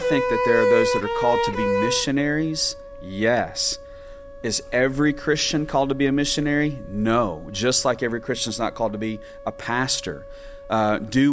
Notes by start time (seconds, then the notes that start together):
0.00 B4
1.02 A#4
1.54 B4
2.04 C#5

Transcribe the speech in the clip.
think that there are those that are called to be missionaries? Yes. Is every Christian called to be a missionary? No. Just like every Christian is not called to be a pastor. Uh, do